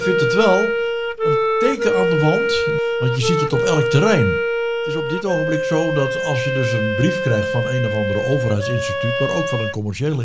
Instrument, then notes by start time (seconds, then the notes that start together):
clarinet
0.00 A#4
1.17 A4
1.77 A#4
3.20 A4
3.50 A#4
5.25 C5
8.58 C#5